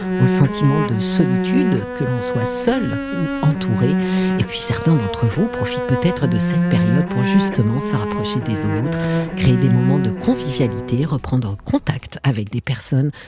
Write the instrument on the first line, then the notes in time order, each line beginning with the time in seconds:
cello
0.00 F#3
0.46 G#3
0.90 F#3
1.78 B3
2.70 C#4
3.54 F#3
4.44 A#3
5.35 B3
6.20 F3
7.07 G3
7.54 G#3
8.40 D#3
8.83 E3
9.32 F#3
10.16 B2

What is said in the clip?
au sentiment de solitude, que l'on soit seul ou entouré. Et puis certains d'entre vous profitent peut-être de cette période pour justement se rapprocher des autres, créer des moments de convivialité, reprendre contact avec des personnes